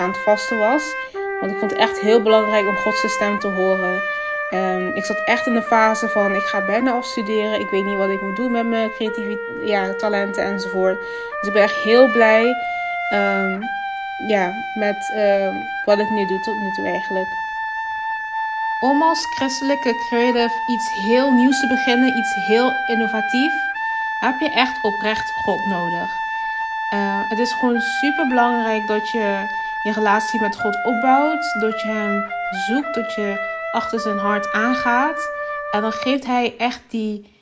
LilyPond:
\new Staff \with { instrumentName = "trumpet" } { \time 4/4 \tempo 4 = 53 c''4 g'4 c''4 d''4 | dis''4 d''4 c''2 | ais'2 d''4 f''4 | g''2 a''2~ |
a''4 ais''4 a''4 g''4~ | g''4 a''2.~ | a''8 g''8 a''2 f''4 | e''8 f''16 g''16 e''4 d''2 | }